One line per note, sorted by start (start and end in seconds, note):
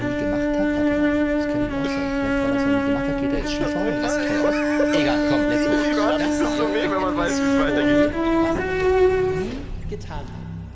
0.00 1.69 D4
1.69 3.40 C#4
3.42 7.27 D4
7.27 7.68 C#4
7.68 8.11 D4
8.12 8.55 E4
8.58 9.44 F#4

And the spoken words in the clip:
nie gemacht hat. Warte mal. Das könnte ich auch sein. Vielleicht, er das noch nie gemacht hat, geht er jetzt Skifahren und rastet voll aus. Egal, komm, let's go. Oh Gott, das ist so weh, wenn man weiß, wie es weitergeht. vornehmt, Was ihr noch nie getan habt.